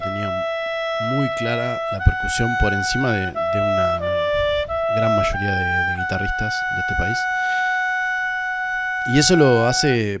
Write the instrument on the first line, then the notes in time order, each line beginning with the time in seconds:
clarinet
0.00 E5
1.98 F#5
3.34 E5
3.99 D5
4.67 E5
5.32 G5
5.96 F#5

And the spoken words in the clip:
tenía muy clara la percusión por encima de, una gran mayoría de, guitarristas de este país. Y eso lo hace